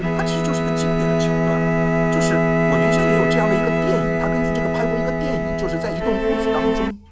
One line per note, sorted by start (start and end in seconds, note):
0.00 6.00 E3
0.00 6.00 B3
0.00 5.99 G#4
0.00 6.91 E5
5.99 6.91 A3
5.99 6.91 C4
5.99 6.91 A4